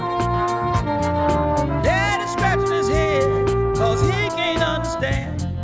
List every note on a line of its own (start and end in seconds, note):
0.00 0.84 F4
0.84 1.67 D4
1.67 2.09 E4
2.09 2.51 F4
2.51 4.19 G4
4.19 5.04 E4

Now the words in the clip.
Daddy scratching his head, cause he can't understand